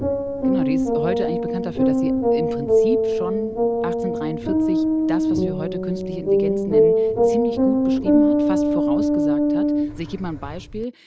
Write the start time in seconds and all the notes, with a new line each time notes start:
0.00 C#4
0.42 C4
0.85 A#3
1.77 C4
2.22 A#3
2.66 A3
3.55 A#3
4.46 D#4
5.35 F#3
6.25 G3
6.70 A3
7.16 A#3
7.56 C4
8.05 D4